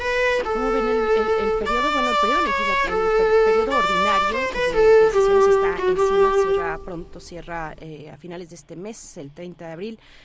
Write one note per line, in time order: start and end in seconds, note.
0.00 0.41 B4
0.44 1.66 A4
1.66 2.46 D5
2.46 2.87 C#5
2.88 3.70 A4
3.70 4.32 D5
4.32 4.53 C5
4.54 4.73 B4
4.73 5.12 A4
5.12 5.73 G4
5.78 5.96 F#4
5.96 6.78 G4